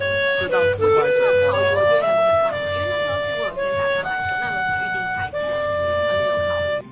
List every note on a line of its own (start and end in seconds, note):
0.00 0.49 C#5
0.49 0.74 B4
0.78 1.03 A4
1.03 1.52 B4
1.52 1.75 C#5
1.75 2.00 D5
2.00 2.50 E5
2.50 3.51 D5
3.56 4.03 C#5
4.03 5.29 F#5
5.32 6.81 D5